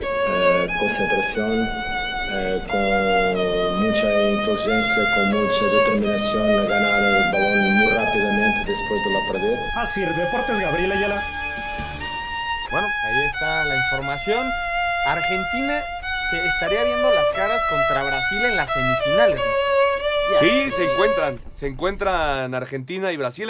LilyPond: \new Staff \with { instrumentName = "violin" } { \time 4/4 \tempo 4 = 90 cis''4 gis''4 fis''2 | f''4 dis''2 f''4 | cis''4 dis''4 f''4 g''4 | gis''4 ais''4 gis''2~ |
gis''2 ais''4 gis''4 | fis''4 f''2. | fis''4 d''4 e''4 fis''4 | e''8 d''8 cis''4 d''4 cis''4 | }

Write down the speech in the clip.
eh, concentração, eh, com muita inteligência, com muita determinação a ganhar o balão muito rapidamente depois de la perder. Así, Deportes Gabriel Ayala. Bueno, ahí está la información. Argentina se estaría viendo las caras contra Brasil en la semifinal, Ernesto. sí, se encuentran. Se encuentran Argentina y Brasil.